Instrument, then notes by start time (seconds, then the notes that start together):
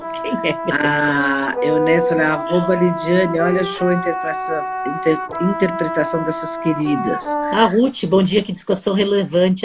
trombone
0.00 E4
0.76 D4
1.14 C#4
1.54 B3
2.28 E4
3.38 G4
3.78 F#4
5.32 E4
6.84 F#4
7.24 D4